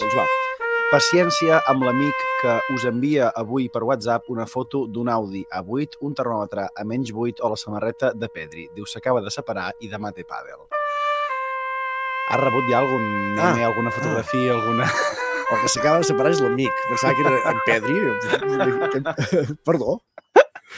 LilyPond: \new Staff \with { instrumentName = "trumpet" } { \time 4/4 \tempo 4 = 101 c''4 ais'4 d''4 c''4~ | c''4 ais'2.~ | ais'1~ | ais'1~ |
ais'2 d''4 c''4~ | c''1 | d''4. b'8 c''8 d''8 g'4 | c''2 b'4 g'4 | }